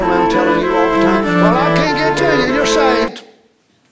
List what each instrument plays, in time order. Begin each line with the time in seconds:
0.00 cello A3 C4, clarinet E4, flute A4
0.31 cello D4, flute B4
0.61 cello E4, clarinet A4, flute C5
0.95 cello G3
1.23 cello F3 D4, flute D5
1.53 cello E3 E4
1.85 cello D3 F4, flute A4
2.15 clarinet G#4, flute B4
2.46 cello A3 E4, clarinet A4, flute C5